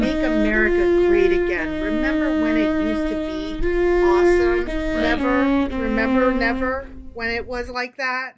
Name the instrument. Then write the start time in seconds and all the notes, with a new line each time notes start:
viola
0.00 D#4
0.54 F4
1.56 D#4
3.62 F4
4.66 D#4
5.17 C#4
5.69 C4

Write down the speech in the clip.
Make America great again. Remember when it used to be awesome? Right. Never. Remember never when it was like that?